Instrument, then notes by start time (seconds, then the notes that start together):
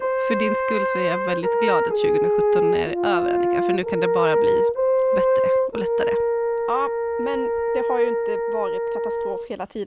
horn
0.00 C5
1.42 A#4
1.90 G#4
2.86 F4
3.82 A#4
4.75 C5
5.72 A#4